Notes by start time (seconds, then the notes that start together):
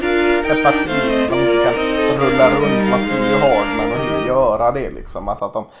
0.00 D4 F4 A#4 F5
0.43 D#4 G5
0.65 D4
0.86 A3 C4 C5 F5
1.08 D#5
1.28 A#3 F4 A#4 D5
1.74 C4 D#4 D#5
1.96 A4
2.17 A#3 D4 A#4 F5
2.39 G#3
2.60 G3 D#4 D#5
2.85 F5
3.04 G#3 C5
3.47 A#3 D4 A#4
3.95 D#3 G4 D#5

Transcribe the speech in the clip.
täppa till så de inte kan rulla runt. Man ser ju Hardman och Hill göra det liksom. Alltså att de,